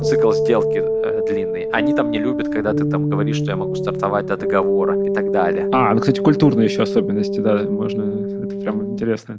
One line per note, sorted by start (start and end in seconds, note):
0.00 1.75 A3
1.75 2.64 D4
2.67 3.50 D3
3.50 4.38 F#3
4.39 9.02 G3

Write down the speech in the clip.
цикл сделки э, длинный. Они там не любят, когда ты там говоришь, что я могу стартовать до договора и так далее. А, ну, кстати, культурные еще особенности да, можно, это прям интересное